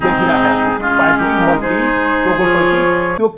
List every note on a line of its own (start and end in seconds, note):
0.00 0.78 G#2
0.00 0.81 C4
0.00 0.80 D#4
0.00 1.20 G#4
0.78 2.38 G#3
0.78 1.61 C#4
0.78 1.17 F4
1.17 1.57 G4
1.17 1.60 A#4
1.60 2.39 D#4
1.60 3.18 G#4
1.60 2.39 C5
2.39 3.18 F3
2.39 3.18 F4
2.39 3.18 C#5